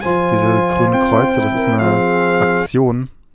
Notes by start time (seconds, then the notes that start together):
0.00 F3 F4 C5 G#5
0.91 C4 G5
1.35 E4
1.55 A#4
1.78 F3 C4 G#4 F5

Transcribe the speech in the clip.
diese grünen Kreuze, das ist eine Aktion,